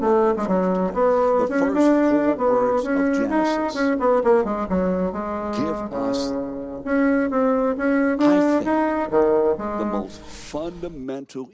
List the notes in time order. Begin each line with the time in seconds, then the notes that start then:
0.00 A3
0.36 G#3
0.47 F#3
0.93 B3
1.49 C#4
1.73 D4
2.37 B3
2.82 C#4
3.29 D#4
3.74 C#4
3.99 B3
4.24 A#3
4.44 G#3
4.69 F#3
5.12 G#3
5.89 C#3
6.84 C#4
7.30 C4
7.77 C#4
8.17 D4
8.64 D#4
9.10 D#3
9.58 G#3